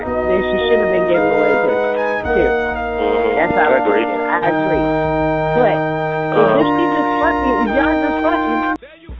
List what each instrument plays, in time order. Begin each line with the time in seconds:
0.00 tuba B3, trombone D#4, horn F#4, trumpet D#5
0.58 tuba A#3
1.12 tuba G#3, horn B4, trumpet F5
1.68 trumpet F#5
1.96 trumpet G#5
2.22 tuba A#3, horn A#4, trumpet F#5
2.74 trumpet F5
3.34 trombone D4
4.41 tuba D#3, trombone D#4, trumpet G5
6.58 tuba D4, trombone F4, trumpet A#5
7.66 trombone D#4, tuba D#4, trumpet G5
8.22 trombone F4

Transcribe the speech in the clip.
then she shouldn't have been giving away the pussy. Period. Mm-hmm. That's how I agree. feel. I agree. But Uh, if she just fucking, if y'all just fucking,